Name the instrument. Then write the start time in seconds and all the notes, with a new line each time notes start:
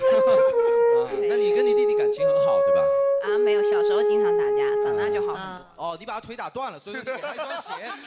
horn
0.00 C5
0.53 A#4
1.11 G#4
2.17 C#5
3.24 G#4